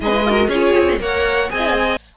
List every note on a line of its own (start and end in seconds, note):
0.01 0.47 G#3
0.01 0.26 G#4
0.01 0.28 B4
0.01 0.49 D#5
0.26 0.51 F#4
0.26 0.48 A#4
0.47 0.72 C#4
0.47 0.99 F4
0.47 0.98 G#4
0.47 0.99 C#5
0.76 0.99 C4
0.99 1.49 A#3
0.99 1.49 A#4
0.99 1.51 C#5
0.99 1.50 F#5
1.49 1.97 C4
1.49 1.97 G#4
1.49 1.97 D#5
1.49 1.97 G#5